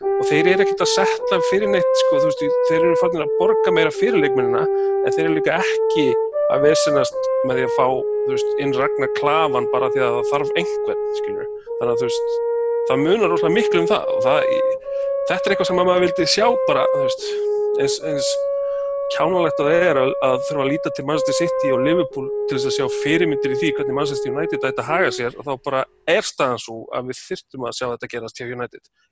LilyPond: \new Staff \with { instrumentName = "horn" } { \time 4/4 \tempo 4 = 76 g'4 a'8 b'8 c''4 b'4 | a'4 g'2 a'4 | d''4 c''8 ais'8 gis'2~ | gis'2~ gis'8. ais'4~ ais'16~ |
ais'8. gis'4 c''4 cis''4~ cis''16~ | cis''8. c''4 gis'4 cis''4~ cis''16~ | cis''2~ cis''8. c''4~ c''16 | gis'2.~ gis'8 fis'8 | }